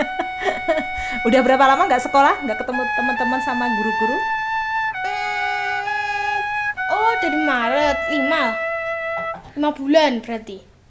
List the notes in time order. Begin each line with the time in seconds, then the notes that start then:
0.00 F#5
2.72 G#5
3.16 A5
4.93 F#5
5.85 G#5
6.76 F#5
7.60 E5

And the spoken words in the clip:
Udah berapa lama nggak sekolah? Nggak ketemu teman-teman sama guru-guru? Hmm, oh dari Maret 5 5 bulan berarti